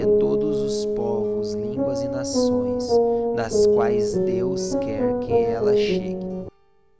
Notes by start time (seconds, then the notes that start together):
0.00 G#3
1.76 C#4
2.33 B3
2.88 A#3
3.51 G#3
4.12 F#3
4.70 C#4
4.98 B3
5.30 A#3
5.59 G#3
5.87 F#3